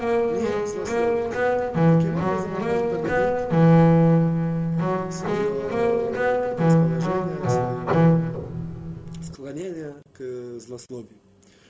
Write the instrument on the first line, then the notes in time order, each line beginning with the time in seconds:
double bass
0.00 A#3
0.43 G#3
0.88 A#3
1.34 B3
1.75 E3
2.19 F#3
2.60 A#3
3.08 B3
3.51 E3
4.80 F#3
5.27 G#3
5.70 A#3
6.15 B3
6.58 E3
7.02 F#3
7.45 B2
7.91 E3